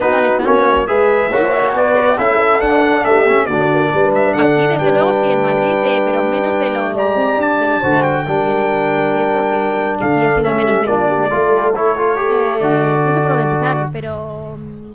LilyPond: <<
  \new Staff \with { instrumentName = "trumpet" } { \time 4/4 \tempo 4 = 138 b'4 cis''4 e''2 | d''4 e''4 fis''4 e''4 | d''4. e''8 fis''4 g''4~ | g''1 |
ais''4 a''4. g''4.~ | g''2. f''4 | e''4 d''2 cis''4~ | cis''4 d''2. | }
  \new Staff \with { instrumentName = "horn" } { \time 4/4 fis'2 b'4 cis''4 | b'4 a'2 g'4 | fis'4 b'4 a'4 b'4~ | b'1 |
d''2 c''4 ais'4~ | ais'2. a'4~ | a'8 g'8 f'8 g'8 a'2~ | a'1 | }
  \new Staff \with { instrumentName = "trombone" } { \time 4/4 dis'4 cis'4 gis'4 fis'4~ | fis'4 e'4 d'4. cis'8 | d'1~ | d'1 |
g'2 fis'4 d'4~ | d'1 | cis'4 d'4 f'4 e'8 f'8 | g'4 fis'2. | }
  \new Staff \with { instrumentName = "tuba" } { \time 4/4 b4 ais4 gis4 ais4 | b4 cis'4 d'4 a4 | d4 g4 d4 g4~ | g1~ |
g8 c'8 d'4 d4 g4~ | g2. d4 | a4 ais4 a2~ | a4 d2. | }
>>